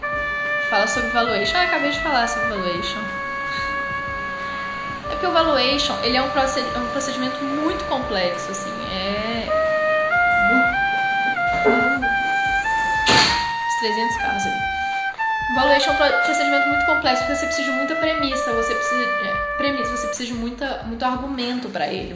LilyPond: \new Staff \with { instrumentName = "trumpet" } { \time 4/4 \tempo 4 = 95 d''2 e''4. d''8 | cis''1 | d''1~ | d''2. dis''4 |
f''4 g''4 f''4 g''4 | a''4 ais''4. g''4. | a''4 g''8 f''4. e''4~ | e''4 d''2. | }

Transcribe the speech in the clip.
Fala sobre valuation. Ah, acabei de falar sobre valuation. É porque o valuation ele é um, proced... um procedimento muito complexo, assim. É. Os 300 casos ali. Valuation é um procedimento muito complexo, porque você precisa de muita premissa, você precisa é, premissa, você precisa de muita, muito argumento para ele.